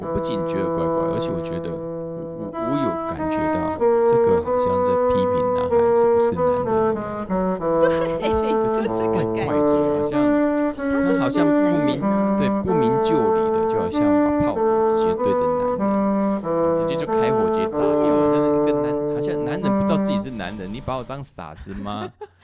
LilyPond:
\new Staff \with { instrumentName = "bassoon" } { \time 4/4 \tempo 4 = 95 e1 | e'4 dis'4 ais4 b4~ | b4 ais4 b8 a8 gis8 fis8 | e4 a4 a,4 d4 |
d'4 cis'4 d'4 g4 | a2 d'4 a4 | b4 g4 e4 a4 | d2. g4 | }